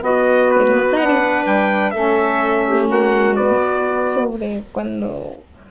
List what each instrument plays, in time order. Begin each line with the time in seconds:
0.00 saxophone B3, bassoon B3, clarinet F#4, trumpet D#5
0.50 trumpet B4
0.96 saxophone D4, clarinet B4, trumpet F#5
1.46 bassoon G3, trumpet G5
1.90 bassoon A3, saxophone C#4, clarinet A4, trumpet E5
2.67 clarinet G4
2.88 bassoon A#3, clarinet F#4, trumpet F#5
3.35 bassoon B3, saxophone B3, trumpet D5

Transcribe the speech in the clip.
el notario y sobre cuando